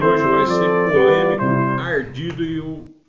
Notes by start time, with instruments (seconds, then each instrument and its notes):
0.00 tuba A3, trombone C4, horn E4, trumpet C5
0.23 tuba G3
0.46 tuba F3, horn A4, trumpet D5
0.92 tuba G3, trombone B3, horn G4
1.16 horn F4
1.36 tuba C3, trombone G3, horn E4, trumpet C5